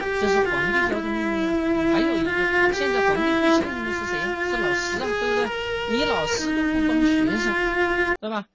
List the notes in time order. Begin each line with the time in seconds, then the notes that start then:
0.00 G4
0.45 F4
0.93 E4
2.25 F4
2.72 G4
3.15 E4
3.64 F4
5.01 G#4
5.45 A#4
6.36 D#4
7.27 F4